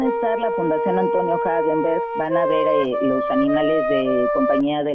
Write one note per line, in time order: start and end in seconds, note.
0.00 2.28 A#4
2.28 2.86 C5
2.90 3.46 D5
3.46 4.03 D#5
4.03 4.60 D5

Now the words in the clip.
a estar la Fundación Antonio Hagenberg, van a ver eh, los animales de compañía de